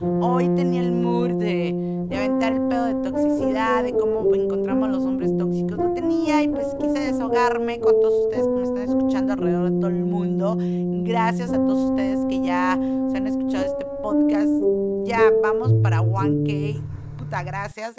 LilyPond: \new Staff \with { instrumentName = "tuba" } { \time 4/4 \tempo 4 = 115 f1 | c'2 d'8 c'8 b8 a8 | g4 c'4 f4 f'8 e'8 | d'8 cis'8 d'8 c'8 ais4 a4 |
b4 c'4 f2~ | f2 c'2~ | c'2 cis'4 d'4 | g4 a4 a,4 d4 | }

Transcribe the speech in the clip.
hoy tenía el mood de, de aventar el pedo de toxicidad, de cómo encontramos los hombres tóxicos, lo tenía y pues quise desahogarme con todos ustedes que me están escuchando alrededor de todo el mundo. Gracias a todos ustedes que ya se han escuchado este podcast. Ya vamos para 1K. Puta, gracias.